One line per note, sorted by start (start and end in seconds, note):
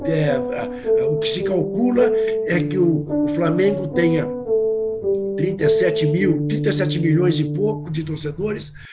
0.00 0.27 C#4
0.27 0.83 B3
0.84 1.39 A3
1.39 1.95 G3
1.98 2.50 A3
2.50 3.06 D3
3.09 3.62 D4
3.62 3.90 C#4
3.93 4.45 B3
4.45 5.01 A3
5.02 5.58 G3
5.61 6.17 A3
6.17 7.85 D3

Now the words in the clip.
é, o que se calcula é que o, o Flamengo tenha 37 mil, 37 milhões e pouco de torcedores,